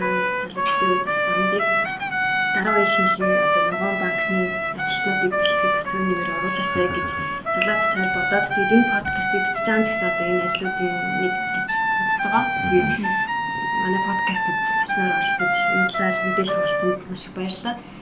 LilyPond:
\new Staff \with { instrumentName = "trumpet" } { \time 4/4 \tempo 4 = 113 b'4 cis''4 d''4 e''8 fis''16 g''16 | fis''4 e''4 d''4 e''4~ | e''4 fis''4 d''4 cis''4~ | cis''2 e''4 fis''4 |
g''4 fis''4 e''2 | fis''2 a''4 g''4~ | g''8 a''8 ais''2 a''4 | g''4 f''4 e''4 d''4 | }